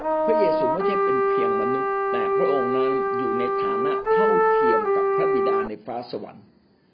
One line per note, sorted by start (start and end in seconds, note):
0.00 0.79 D#4
0.79 4.03 G4
4.05 4.84 A4
4.84 5.65 G4